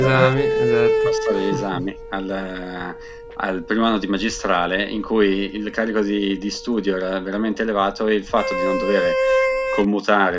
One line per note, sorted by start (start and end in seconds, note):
0.00 0.35 C5
0.35 1.80 A4
1.80 8.37 A#4
8.37 9.83 C5